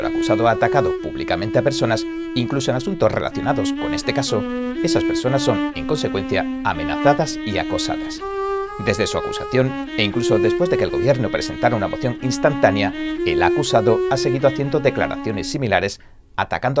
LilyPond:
\new Staff \with { instrumentName = "viola" } { \time 4/4 \tempo 4 = 123 e'4 fis'4 e'2~ | e'2~ e'8. cis'4 d'16~ | d'16 cis'8 b4 e'4 d'4 c'16~ | c'4.~ c'16 d'4 dis'4~ dis'16~ |
dis'8. g'4 gis'2 cis'16~ | cis'16 dis'8 f'4 fis'8 f'8 dis'4~ dis'16~ | dis'4 cis'4. dis'8 f'4 | fis'4 f'8 dis'8 cis'2 | }